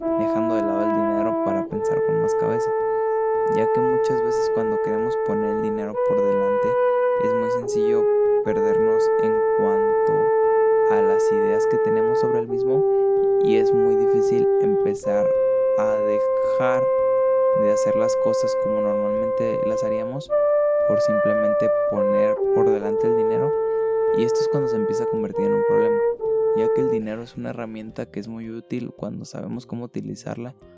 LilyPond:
\new Staff \with { instrumentName = "horn" } { \time 4/4 \tempo 4 = 71 e'2 a'2~ | a'2. b'4~ | b'4 gis'4 a'2~ | a'2~ a'8. g'4~ g'16~ |
g'4.~ g'16 c''2~ c''16~ | c''1 | d''2 c''8 g'8 a'4~ | a'2 ais'4 a'4 | }